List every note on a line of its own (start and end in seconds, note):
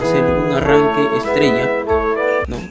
0.00 0.58 E3
0.00 0.62 B3
0.00 2.45 E4
0.00 0.62 G#4
0.63 1.24 A3
0.63 1.25 A3
0.63 1.23 C#5
1.23 1.85 G#3
1.23 1.84 B3
1.23 1.85 E5
1.84 2.15 A3
1.84 2.45 A3
1.84 2.15 C#5
2.15 2.45 B3
2.15 2.45 D5